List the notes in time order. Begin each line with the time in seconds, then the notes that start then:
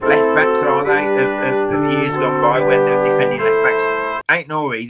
0.00 A3 C4 E4 A4
0.40 F#4
0.84 G3 D4 G4 B4
1.69 D3 A4
2.11 C4 F#4
2.52 G3 B3 D4 G4
3.37 A3 E4 A4 C5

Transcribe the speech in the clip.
left backs, are they? Of, of, of years gone by when they were defending left backs. Ait-Nouri.